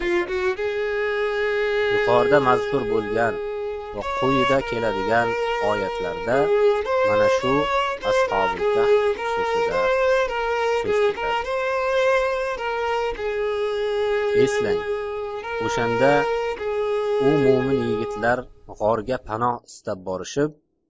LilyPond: \new Staff \with { instrumentName = "violin" } { \time 4/4 \tempo 4 = 105 f'8 fis'8 gis'2.~ | gis'2. cis''4 | ais'2. gis'4 | c''4 cis''4 c''8 ais'8 gis'4 |
ais'4 c''4 ais'4 gis'8 ais'8 | c''2 ais'4 gis'4~ | gis'2. ais'4~ | ais'4 gis'2. | }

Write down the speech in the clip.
aytadi. Yuqorida mazkur bo'lgan va quyida keladigan oyatlarda mana shu ashobil kahf xususida so'z ketadi. Eslang o'shanda u mo'min yigitlar g'orga panoh istab borishib